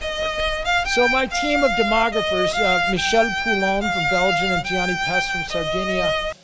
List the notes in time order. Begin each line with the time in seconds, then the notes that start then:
0.01 D#5
0.65 F5
0.84 G5
1.30 F5
2.11 D#5
2.52 F5
2.96 G5
3.80 F5
4.63 G5
5.49 D#5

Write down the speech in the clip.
Okay. So my team of demographers, uh, Michel Poulain from Belgium and Gianni Pes from Sardinia,